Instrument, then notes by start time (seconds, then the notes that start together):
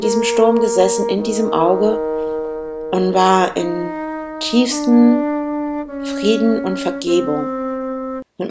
bassoon
0.00 A#3
1.17 D#3
3.55 D#4
4.68 D4
5.86 C#4
7.05 C4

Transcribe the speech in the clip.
diesem Sturm gesessen, in diesem Auge und war in tiefstem Frieden und Vergebung. Mit